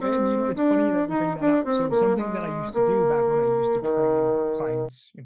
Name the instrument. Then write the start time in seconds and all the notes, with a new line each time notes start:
bassoon
0.00 C4
0.55 D4
1.08 D#4
1.40 D4
1.64 C4
1.90 A#3
2.17 G#3
2.73 A#3
3.81 D#3